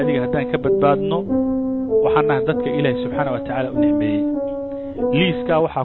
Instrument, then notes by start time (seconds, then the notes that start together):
tuba
0.00 B3
0.63 G3
1.28 C4
1.88 A3
2.51 B3
3.11 C#4
3.75 D4
4.33 C#4
4.97 B3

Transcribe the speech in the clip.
adiga haddaan ka badbaadno waxaan nahay dadka ilaahay subxaana wa tacaala u nicmeeyey liiskaa waxaa